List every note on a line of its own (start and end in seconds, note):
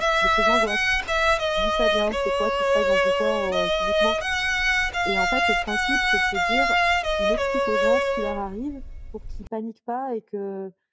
0.00 0.66 E5
0.66 1.02 F#5
1.07 1.39 E5
1.39 2.09 D#5
2.11 3.51 C#5
3.51 4.20 D#5
4.20 4.91 F#5
4.93 5.64 F5
5.67 6.34 F#5
6.34 7.03 F5
7.03 7.36 D#5
7.36 8.42 C#5